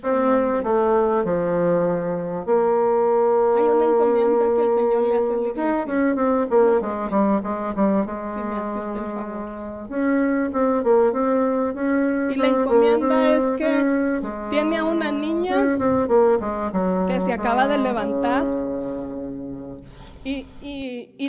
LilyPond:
\new Staff \with { instrumentName = "bassoon" } { \time 4/4 \tempo 4 = 97 c'4 a4 f2 | ais1~ | ais4 dis'8 cis'8 c'8 ais8 gis8 g8 | gis8 g8 gis2. |
cis'4 c'8 ais8 c'4 cis'4 | c'8 ais8 c'4 cis'4 gis4~ | gis4 cis'8 c'8 ais8 gis8 fis4 | gis4 cis2. | }